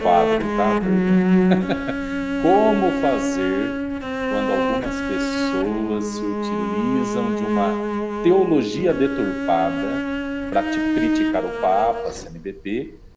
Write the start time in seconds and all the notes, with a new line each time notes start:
0.00 A3
0.41 G#3
0.81 F#3
1.62 C#4
4.01 C4
4.84 C#4
5.65 G#3
8.91 C#4
10.53 D#4
11.34 A#3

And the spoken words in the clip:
padre, tá? A pergunta. Como fazer quando algumas pessoas se utilizam de uma teologia deturpada para criticar o Papa, CNBB,